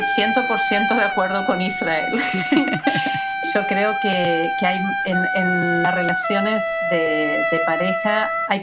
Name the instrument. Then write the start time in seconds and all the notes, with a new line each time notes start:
trumpet
0.00 G5
1.11 F#5
2.83 G5
5.10 F#5
6.23 E5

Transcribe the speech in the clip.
100% de acuerdo con Israel. Yo creo que, hay en, las relaciones de, pareja hay